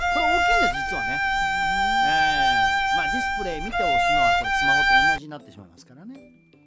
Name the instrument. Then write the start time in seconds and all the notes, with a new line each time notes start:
violin
0.00 F5
0.73 G5
3.72 F5
4.43 G5